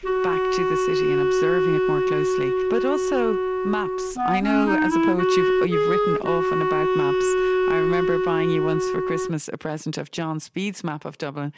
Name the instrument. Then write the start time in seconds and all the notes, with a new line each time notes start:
clarinet
0.03 F#4
4.15 B3
4.41 C#4
4.66 D#4
4.89 E4
5.16 F#4
5.68 G#4
6.22 F#4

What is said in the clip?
back to the city and observing it more closely. But also maps. I know as a poet you've you've written often about maps. I remember buying you once for Christmas a present of John Speed's map of Dublin.